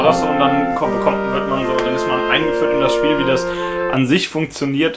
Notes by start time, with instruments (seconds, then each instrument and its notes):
0.00 bassoon F3, clarinet C4, oboe A4, flute F5
0.80 bassoon G3, clarinet G4, oboe A#4, flute D#5
1.59 bassoon A3, clarinet F4, oboe C5
2.38 bassoon A#3, flute D5
2.77 oboe A#4
3.16 bassoon F3, flute C5
3.57 oboe A4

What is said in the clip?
Oder so, und dann kommt, bekommt, wird man so, dann ist man eingeführt in das Spiel, wie das an sich funktioniert.